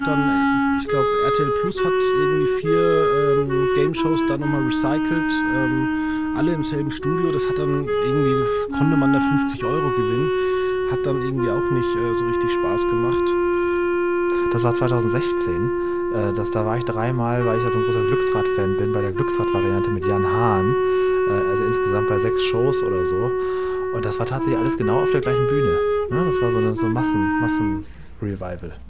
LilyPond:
\new Staff \with { instrumentName = "clarinet" } { \time 4/4 \tempo 4 = 69 cis'4 gis'4 fis'4 gis'4 | fis'8 e'8 dis'2. | fis'4 gis'4 cis'4 fis'4~ | fis'4 f'2.~ |
f'1 | fis'2 f'4 fis'4~ | fis'1 | e'8 fis'8 gis'4 fis'8. e'16 dis'4 | }